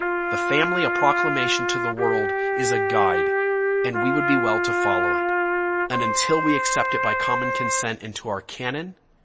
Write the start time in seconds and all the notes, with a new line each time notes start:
0.00 F4
1.97 G4
3.93 F4
5.92 C5